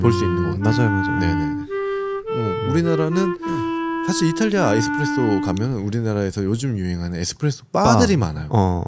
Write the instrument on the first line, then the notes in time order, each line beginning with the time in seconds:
clarinet
0.00 F4
0.57 D4
1.67 G4
2.23 A4
2.82 G4
3.07 F4
3.39 E4
4.54 D4